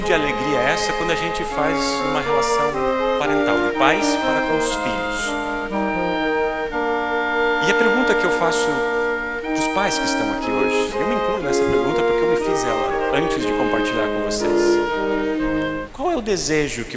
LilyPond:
<<
  \new Staff \with { instrumentName = "oboe" } { \time 4/4 \tempo 4 = 121 dis''2. f''4~ | f''4. dis''4 f''4 g''8~ | g''4. f''2 g''8~ | g''4. f''2~ f''8~ |
f''2. g''4~ | g''4 gis''4 dis''4 f''4~ | f''4 dis''4 cis''16 c''16 cis''8 c''4~ | c''4 ais'2 c''4 | }
  \new Staff \with { instrumentName = "viola" } { \time 4/4 c''2. cis''4~ | cis''8 d''4 c''4 ais'4.~ | ais'8 c''2 ais'4.~ | ais'1~ |
ais'1~ | ais'4 gis'4 c''4 gis'4 | ais'4. c''8 ais'8 dis'4.~ | dis'4 f'4 dis'2 | }
  \new Staff \with { instrumentName = "saxophone" } { \time 4/4 gis'1~ | gis'8 ais'4 g'8 gis'8 g'8 f'8 dis'8~ | dis'2~ dis'8 d'4 dis'8~ | dis'4. d'2~ d'8~ |
d'2. dis'4~ | dis'2 gis'4 f'4~ | f'4 g'2 gis'4 | gis2 g4 dis4 | }
  \new Staff \with { instrumentName = "bassoon" } { \time 4/4 gis2. cis'4 | c'8 ais4 c'4 d'4 dis'8 | d'8 c'8 ais8 gis2 g8 | f8 dis4 ais2~ ais8~ |
ais2. dis'4 | cis'4 c'4 gis4 cis'4 | ais4 dis'4 dis4 gis4~ | gis4 d4 dis4 gis,4 | }
>>